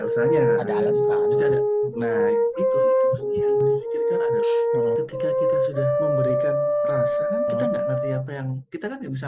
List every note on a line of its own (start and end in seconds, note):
0.00 0.63 A#4
0.63 1.91 G#4
1.92 2.53 A#4
2.53 3.17 C5
3.18 3.80 G#4
3.80 5.08 A#4
5.11 5.73 C5
5.73 8.27 D5